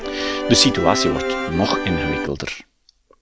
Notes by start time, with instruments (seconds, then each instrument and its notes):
0.00 cello B3, viola D4, violin G4 D5
0.74 cello C4, viola C4, violin E5
1.14 violin F5
1.50 cello B3, viola D4, violin G5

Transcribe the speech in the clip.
De situatie wordt nog ingewikkelder.